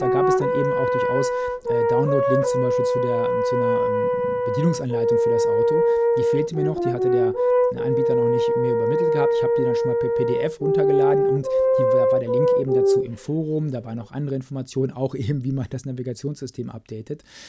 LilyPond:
\new Staff \with { instrumentName = "horn" } { \time 4/4 \tempo 4 = 147 fis'4 b'2. | ais'4 cis''4 b'2~ | b'1 | ais'1 |
fis'8 f'8 fis'4 b'4 ais'4~ | ais'1~ | ais'2 g'2 | c''2 b'4 g'4 | }